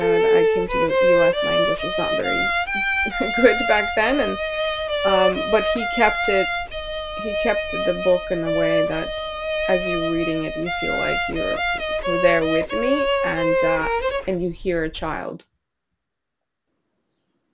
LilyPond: \new Staff \with { instrumentName = "violin" } { \time 4/4 \tempo 4 = 135 a'4. b'8 c''4 d''4 | dis''4 f''4 g''4 f''4~ | f''4 dis''2 d''4 | dis''4 f''2 dis''4~ |
dis''2. d''4 | dis''1 | f''4. dis''8 f''8 dis''8 cis''4 | dis''8 cis''4. c''4 ais'8 c''16 cis''16 | }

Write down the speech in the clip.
Uh, I came to U- U.S. My English was not very good back then, and um, but he kept it. He kept the book in a way that, as you're reading it, you feel like you're were there with me, and uh, and you hear a child.